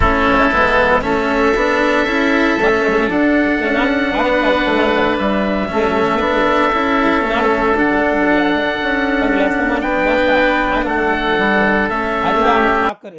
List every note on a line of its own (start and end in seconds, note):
0.00 0.50 A3
0.00 0.51 C#4
0.00 1.01 E4
0.00 1.02 A4
0.51 1.03 G#3
0.51 1.01 B3
1.01 1.54 A3
1.01 1.52 C#4
1.01 4.12 A4
1.01 3.09 E5
1.55 2.05 B3
1.55 2.06 D4
2.05 2.56 C#4
2.05 2.58 E4
2.57 3.08 A3
2.57 3.10 C#4
3.08 3.60 D4
3.08 5.68 D4
3.08 5.17 F#5
3.62 4.14 C#4
4.12 4.65 B3
4.12 5.67 B4
4.65 5.17 A3
5.18 5.70 G3
5.18 7.77 E5
5.68 6.20 A3
5.68 6.19 C#4
5.68 9.83 A4
6.19 6.71 B3
6.19 6.71 D4
6.72 7.24 C#4
6.72 7.21 E4
7.21 7.73 C#4
7.29 7.73 A3
7.73 8.77 D4
7.73 11.90 D4
7.73 9.80 F#5
8.82 9.82 C#4
9.80 10.86 B3
9.80 10.84 B4
9.80 10.83 G5
10.84 11.38 A3
10.84 12.39 A4
10.84 11.89 F#5
11.38 11.89 G3
11.89 12.89 A3
11.89 12.89 C#4
11.89 12.89 E5
12.40 12.89 G4